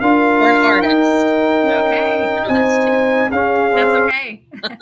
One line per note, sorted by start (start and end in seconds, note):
0.00 0.81 D4
0.00 0.84 F4
0.00 2.47 A#4
0.00 0.80 F5
0.80 1.63 D#4
0.80 3.30 D#4
0.80 2.45 G5
1.63 2.45 C#4
2.47 3.30 C4
2.47 3.30 C5
2.47 3.30 G#5
3.30 4.11 C#4
3.30 3.70 C#4
3.30 4.11 G#4
3.30 4.11 F5
3.70 4.11 C4